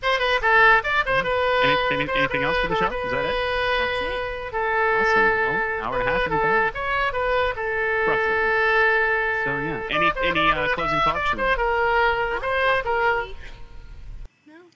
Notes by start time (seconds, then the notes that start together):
0.02 C5
0.19 B4
0.41 A4
0.83 D5
1.05 C5
1.23 B4
2.07 C5
2.29 B4
2.69 A4
2.90 B4
4.52 A4
5.91 B4
6.29 A4
6.74 C#5
7.13 B4
7.56 A4
9.92 D5
10.15 C5
10.34 D5
10.55 B4
10.77 E5
11.14 D5
11.37 C5
11.57 A#4
12.42 C5
12.84 A#4